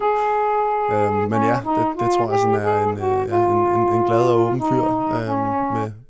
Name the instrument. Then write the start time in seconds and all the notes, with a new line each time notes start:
saxophone
0.00 G#4
1.28 C#4
1.63 D#4
1.94 F4
2.26 G4
2.61 G#4
2.97 F#4
3.26 F4
4.56 D#4
5.22 C#4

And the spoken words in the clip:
øh, men ja, det, det tror jeg sådan er en, øh, ja, en, en, en glad og åben fyr øh, med,